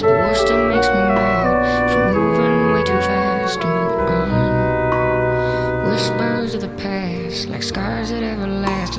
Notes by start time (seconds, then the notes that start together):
0.00 A3 A4 C#5 E5
0.37 G4
0.70 A#3 F#4 F#5
1.09 E5
1.42 B3 D5
1.77 B4
2.12 E3 G#4 C#5
2.85 F#3 F#4
3.57 E4 A#4
3.97 B4
4.29 B2 D#4 F#4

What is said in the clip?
the worst makes me mad. From moving way too fast to moving on. Whispers of the past, like scars that ever last.